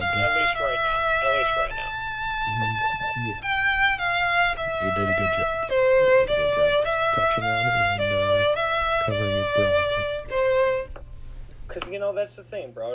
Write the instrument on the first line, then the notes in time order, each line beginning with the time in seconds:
violin
0.00 F5
0.55 E5
1.70 A5
3.42 G5
3.98 F5
4.57 E5
5.69 C5
6.27 D5
6.84 E5
7.41 F5
7.98 D5
8.55 E5
9.10 D5
10.30 C5